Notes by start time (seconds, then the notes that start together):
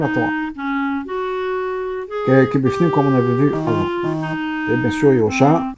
0.00 D#4
0.55 C#4
1.05 F#4
2.07 G#4
2.62 G4
3.63 F4
4.19 D#4
5.24 C4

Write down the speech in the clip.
la Torah. Comme on avait vu avant. Et bien sûr, Yerusha,